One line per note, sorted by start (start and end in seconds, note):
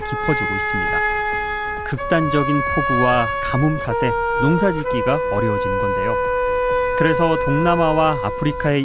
0.00 1.94 G#4
1.97 3.88 C#5
3.88 4.83 A#4
4.83 8.71 B4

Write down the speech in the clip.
깊어지고 있습니다. 극단적인 폭우와 가뭄 탓에 농사짓기가 어려워지는 건데요. 그래서 동남아와 아프리카의